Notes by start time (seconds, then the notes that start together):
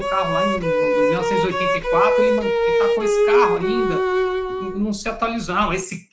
0.00 C#5
0.62 B4
1.19 A#4
1.51 C#5
1.83 B4
2.41 A#4
3.00 G#4
3.60 F#4